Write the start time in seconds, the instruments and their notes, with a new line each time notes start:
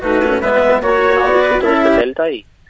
0.00 bassoon A3, cello D#4, trumpet F#4, clarinet B4
0.24 cello C#4
0.40 bassoon G#3, cello B3, trumpet B4, clarinet E5
0.81 bassoon A#3, cello F#4, trumpet C#5, clarinet C#5
1.20 bassoon B3, clarinet D5
1.41 trumpet B4
1.60 bassoon C#4, cello E4, trumpet A4, clarinet E5
1.84 trumpet G4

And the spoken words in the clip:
evidentemente como aficionado disfruto de este Celta y,